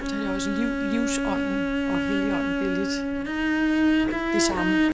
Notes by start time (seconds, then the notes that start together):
0.00 C#4
3.25 D#4
4.11 E4
4.56 D#4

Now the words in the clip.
Så er det også liv, livsånden og Helligånden, det er lidt det samme.